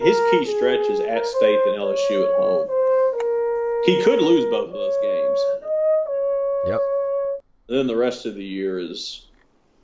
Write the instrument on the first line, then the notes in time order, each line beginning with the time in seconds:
horn
0.00 A#4
0.44 G#4
1.13 A#4
1.33 C5
1.80 C#5
2.68 C5
3.12 A#4
4.70 C#5
5.62 D#5
6.05 C#5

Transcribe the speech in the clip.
His key stretch is at State and LSU at home. He could lose both of those games. Yep. then the rest of the year is